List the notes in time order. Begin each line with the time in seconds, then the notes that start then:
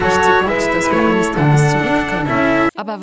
0.00 F#3 F#4 A4 C#5
0.43 G#3 E4 B4 E5
0.90 A3 C#5
1.12 A4
1.36 D3 D4 F#5
1.81 D4
2.25 C#4 E4 E5